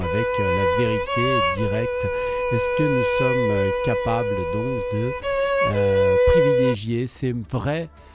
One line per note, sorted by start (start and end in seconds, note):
0.01 1.06 B4
1.06 1.56 C#5
1.56 5.22 B4
5.22 5.73 C#5
5.73 6.74 B4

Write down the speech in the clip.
avec la vérité directe. Est-ce que nous sommes capables donc de privilégier ces vrais